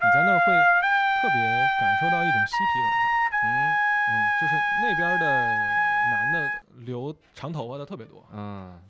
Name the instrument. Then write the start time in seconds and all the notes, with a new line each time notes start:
trumpet
0.00 F5
0.81 G5
2.51 A#5
3.30 G#5